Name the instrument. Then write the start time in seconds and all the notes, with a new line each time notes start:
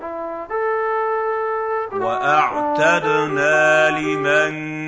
trombone
0.00 E4
0.49 A4
1.91 G4
2.01 F#4
2.52 D4
3.02 A4
3.28 G4
3.51 F#4
4.02 G4